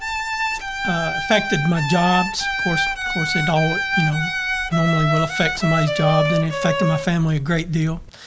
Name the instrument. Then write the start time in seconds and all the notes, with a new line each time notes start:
violin
0.00 A5
0.60 G5
1.75 A5
2.38 G5
2.95 F#5
3.55 G5
4.11 F#5
4.71 E5
5.28 F#5
5.60 E5
5.86 D5
6.50 C#5